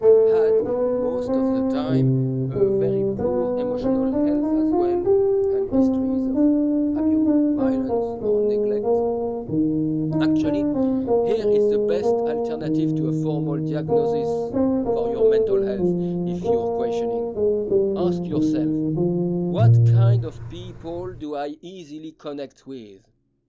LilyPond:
\new Staff \with { instrumentName = "tuba" } { \time 4/4 \tempo 4 = 95 a4 b4 c'4 c4 | g4 b4 c'8 d'8 dis'8 f'8 | g'4 c'4 d'4 dis'8 d'8 | c'8 ais8 gis4 ais4 dis4 |
dis'8 d'8 c'8 ais8 gis4 ais4 | dis2 ais4 c'8 ais8 | a8 g8 f4 ais4. gis8 | g8 f8 dis4 f4 ais,4 | }